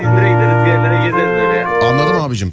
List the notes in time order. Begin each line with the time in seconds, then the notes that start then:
0.00 A#2 D4 F4 A#4
1.11 F3 F4 A4 C5
1.65 A#3 A#4 D5
1.96 A4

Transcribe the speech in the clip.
İzmir'e gideriz, bir yerlere gezeriz öyle ya. Anladım abicim.